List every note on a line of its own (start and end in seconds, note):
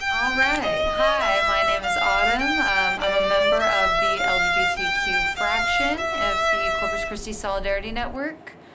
0.00 0.59 G5
0.62 1.20 D#5
1.20 1.79 E5
1.83 2.38 F5
2.38 2.98 G5
3.01 3.59 D5
3.59 4.16 E5
4.16 4.76 F5
4.76 5.35 G5
5.36 5.95 F5
5.97 7.16 E5